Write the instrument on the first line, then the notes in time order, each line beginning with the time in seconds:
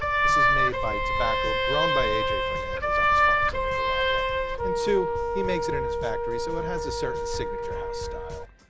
oboe
0.00 D5
0.72 C5
2.80 D5
3.53 C5
4.58 A#4